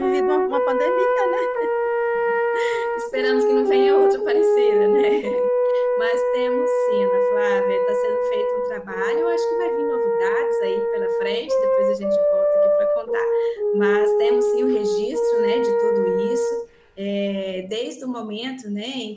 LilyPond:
\new Staff \with { instrumentName = "horn" } { \time 4/4 \tempo 4 = 115 fis'4 b'2 ais'4~ | ais'2 gis'4 g'4 | gis'2 b'2~ | b'1~ |
b'4 ais'2.~ | ais'2 c''4 d''4~ | d''4 ais'4 gis'2~ | gis'4 ais'2. | }